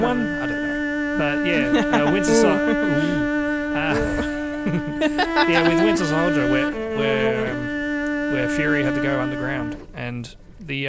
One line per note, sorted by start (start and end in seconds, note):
0.00 5.22 D4
5.22 5.97 E4
5.97 6.72 D4
6.72 7.47 A3
7.49 9.74 D4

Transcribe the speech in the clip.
One one. I don't know, but yeah, uh, Winter Soldier. Ooh. Uh, yeah, with Winter Soldier, where where um, where Fury had to go underground, and the